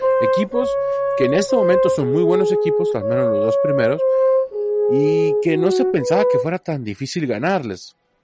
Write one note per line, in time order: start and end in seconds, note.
0.00 0.48 C5
0.51 1.48 C#5
1.48 1.97 C5
1.98 2.98 G#4
2.98 3.96 C#5
3.96 4.46 C5
4.51 5.46 G#4
5.46 5.95 F#4
5.96 6.46 B4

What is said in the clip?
Equipos que en este momento son muy buenos equipos, al menos los dos primeros, y que no se pensaba que fuera tan difícil ganarles.